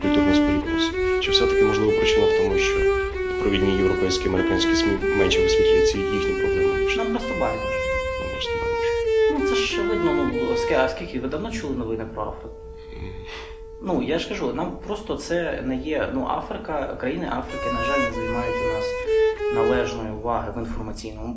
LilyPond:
\new Staff \with { instrumentName = "violin" } { \time 4/4 \tempo 4 = 96 d'4 e'8 fis'8 g'4 a'4 | g'4 fis'2 e'4 | g'8 a'4 g'2 c''8~ | c''4. ais'4 a'8 g'8 f'8~ |
f'8 ais'4 a'2~ a'8~ | a'1~ | a'1 | cis''4 b'4. a'8 gis'4 | }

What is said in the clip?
культурної спорідності? Чи все-таки можливо причина в тому, що провідні європейські американські СМІ менше висвітлюють ці їхні проблеми, ніж нам просто байдуже. Нам просто байдуже. Ну це ж видно, ну скільки ви давно чули новини про Африку? Mm. Ну я ж кажу, нам просто це не є. Ну, Африка, країни Африки, на жаль, не займають у нас належної уваги в інформаційному